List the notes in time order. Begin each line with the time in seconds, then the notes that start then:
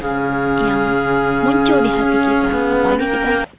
0.00 C#3 C#4 G#4 F5
1.99 C#4
2.52 B3
2.98 A#3 A#4 G5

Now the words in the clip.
yang muncul di hati kita apalagi kita